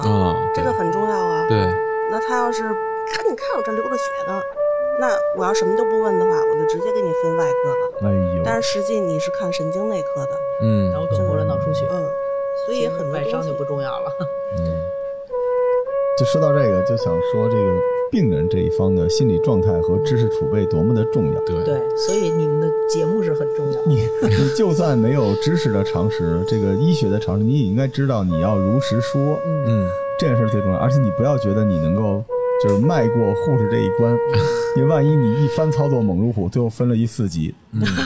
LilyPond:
\new Staff \with { instrumentName = "horn" } { \time 4/4 \tempo 4 = 53 a'2. cis''4 | d''8. a'4~ a'16 b'4 cis''4~ | cis''1~ | cis''4. b'8 cis''4 b'4 |
a'1~ | a'1~ | a'4 cis''2.~ | cis''8 b'8 ais'2. | }